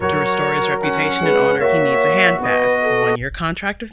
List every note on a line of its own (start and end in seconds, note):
0.00 1.20 F#3
0.00 0.81 F#4
0.00 1.19 A#4
0.00 0.80 C#5
0.81 1.61 C#4
0.81 1.60 F#5
1.20 1.58 G#3
1.20 1.57 B4
1.57 2.38 A#3
1.57 3.16 F#4
1.57 2.37 C#5
1.57 2.40 E5
2.39 3.16 B3
2.39 2.80 B4
2.39 3.16 D#5
2.82 3.16 A4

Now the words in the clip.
To restore his reputation and honor, he needs a handfast, a one year contract of